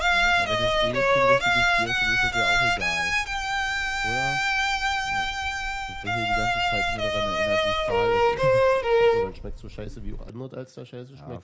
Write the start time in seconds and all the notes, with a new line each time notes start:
0.00 F5
0.45 D#5
0.94 C#5
1.40 F5
1.86 F#5
2.32 F5
2.80 G#5
3.25 G5
6.05 F5
6.98 D#5
7.89 A#4
8.37 C5
8.82 A#4